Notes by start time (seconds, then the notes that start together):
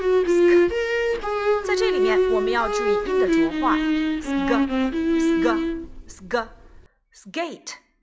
0.00 F#4
0.26 F4
0.70 A#4
1.22 G#4
1.63 F#4
2.59 G#4
3.05 F#4
3.28 E4
3.50 D#4
4.24 C#4
4.68 C4
4.92 E4